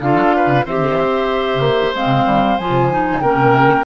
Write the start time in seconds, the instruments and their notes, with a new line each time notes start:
0.00 bassoon D4, clarinet F4, oboe A4, flute F5
0.36 oboe B4
0.64 bassoon C4, clarinet G4, oboe C5, flute E5
1.59 bassoon A#3
1.94 bassoon G#3, clarinet C4, flute F5
2.25 bassoon G3
2.57 bassoon F3, clarinet F4, flute G#5
2.90 clarinet D#4
3.20 bassoon A#3, clarinet C#4, oboe A#4, flute G5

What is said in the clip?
anak sampai dia masuk masa dewasa itu balik